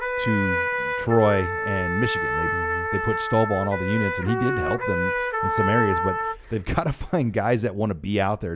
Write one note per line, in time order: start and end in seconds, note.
0.00 1.06 B4
1.09 3.70 A4
3.70 4.24 B4
4.26 4.79 F#4
4.79 5.32 B4
5.32 6.38 A4